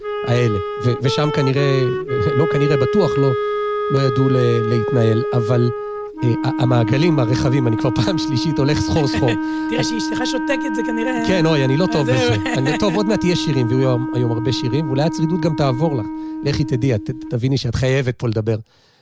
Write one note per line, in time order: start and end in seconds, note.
0.00 1.02 G#4
1.02 1.53 A4
1.54 2.04 F#4
2.04 6.11 G#4
6.13 17.32 D#4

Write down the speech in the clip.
האלה. ו, ושם כנראה, לא כנראה, בטוח לא, לא ידעו ל, להתנהל, אבל... אה, המעגלים הרחבים, אני כבר פעם שלישית הולך סחור סחור. תראה, שאשתך שותקת זה כנראה... כן, אוי, אני לא טוב בזה. אני טוב, עוד מעט יהיה שירים, ויהיו היום הרבה שירים, ואולי הצרידות גם תעבור לך. לכי תדעי, תביני שאת חייבת פה לדבר.